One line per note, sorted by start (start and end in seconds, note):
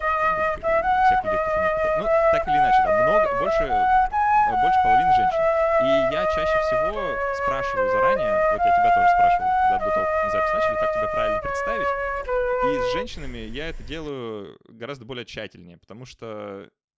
0.00 0.58 D#5
0.62 0.82 E5
0.82 1.22 F#5
1.23 2.03 D#5
2.03 2.43 E5
2.45 2.86 F#5
2.86 3.25 D#5
3.25 3.45 C#5
3.45 3.66 E5
3.67 4.08 F#5
4.11 4.50 G#5
4.50 5.31 F#5
5.31 6.10 E5
6.10 6.92 D#5
6.94 7.76 C#5
7.76 8.16 C5
8.16 8.56 D#5
8.57 9.39 F5
9.39 9.79 F#5
9.79 11.42 D#5
11.42 12.23 C#5
12.26 13.08 B4